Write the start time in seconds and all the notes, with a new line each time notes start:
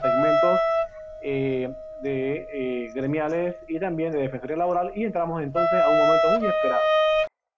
0.00 E5
0.86 D#5
5.54 E5
6.40 D#5